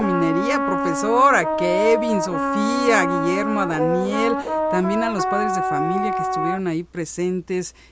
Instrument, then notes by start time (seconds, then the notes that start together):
trombone
0.00 C#4
1.41 D#4
2.30 C#4
3.76 B3
4.09 C#4
4.46 D#4
4.82 E4
5.17 F#4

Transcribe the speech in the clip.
Minería, profesor, a Kevin, Sofía, a Guillermo, a Daniel, también a los padres de familia que estuvieron ahí presentes